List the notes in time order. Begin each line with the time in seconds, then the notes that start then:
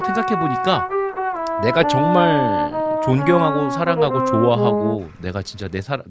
0.00 F#4
0.90 G4
1.16 F#4
1.34 E4
1.81 D4
2.71 D#4
3.15 C#4
3.84 C4
3.95 A#3
4.07 C4
4.52 G#3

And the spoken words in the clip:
생각해 보니까 내가 정말 존경하고 사랑하고 좋아하고 내가 진짜 내 사람